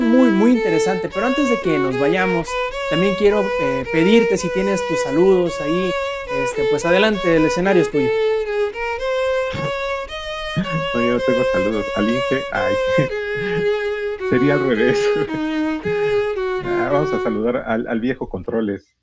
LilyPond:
\new Staff \with { instrumentName = "violin" } { \time 4/4 \tempo 4 = 110 e'4 a'4 cis''4 fis'8 gis'8 | ais'8 b'8 cis''4 b'4 ais'4 | b'2 cis''4. b'8 | a'8 b'8 cis''8 b'8 gis'8 a'4 gis'8 |
ais'8 c''4 cis''4 dis''4 cis''8~ | cis''8 c''4 cis''4. c''4 | gis'2 fis'4 gis'4 | dis'4 gis'4 fis'8 f'8 fis'4 | }